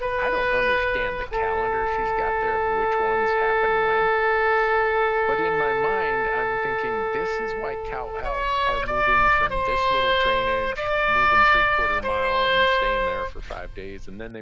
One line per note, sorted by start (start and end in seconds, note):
0.00 1.26 B4
1.31 8.23 A4
8.23 8.86 C#5
8.86 9.49 D5
9.49 10.75 C5
10.76 12.02 D5
12.03 13.29 C5